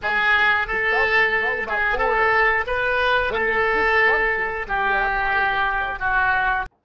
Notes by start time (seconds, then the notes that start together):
0.02 G#4
0.67 A4
1.68 G#4
1.98 A4
2.66 B4
3.33 A4
4.68 G4
5.99 F#4